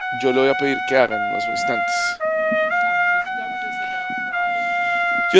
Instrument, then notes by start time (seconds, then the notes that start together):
trumpet
0.00 F#5
1.10 F5
2.20 D#5
2.70 F5
3.25 F#5
4.32 F5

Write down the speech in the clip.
yo le voy a pedir que haga en unos instantes. Yo